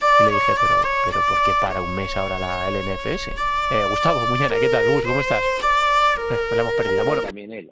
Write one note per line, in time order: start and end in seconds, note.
0.01 0.29 D5
0.29 0.56 C#5
0.56 0.83 D5
0.83 1.11 C#5
1.11 1.67 D5
1.70 3.37 C#5
3.37 4.49 D5
4.49 5.04 A#4
5.04 5.60 C5
5.62 6.16 D5
6.16 7.28 A#4